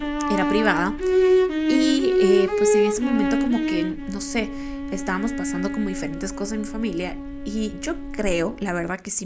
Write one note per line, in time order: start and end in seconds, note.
0.00 0.98 D4
0.99 1.49 F#4
1.49 1.98 D#4
1.99 2.47 F#4
2.47 2.97 G#4
3.01 3.50 C#4
3.50 3.95 D#4
3.95 8.91 C#4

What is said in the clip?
era privada y eh, pues en ese momento como que, no sé, estábamos pasando como diferentes cosas en mi familia y yo creo, la verdad, que sí